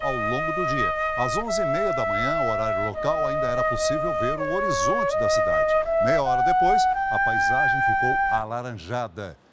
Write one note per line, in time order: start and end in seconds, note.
0.00 1.43 D#5
1.46 2.92 E5
2.93 4.37 D#5
4.37 5.10 C#5
5.10 5.83 D#5
5.84 6.20 E5
6.23 6.94 F#5
6.94 8.40 G5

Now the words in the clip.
ao longo do dia. Às 11h30 da manhã, horário local, ainda era possível ver o horizonte da cidade. Meia hora depois, a paisagem ficou alaranjada.